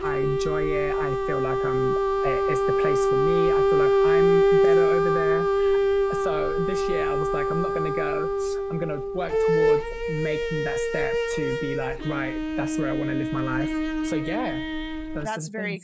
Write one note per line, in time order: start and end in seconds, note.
0.00 9.27 G4
9.29 9.81 A4
9.81 11.99 A#4
12.00 15.25 D#4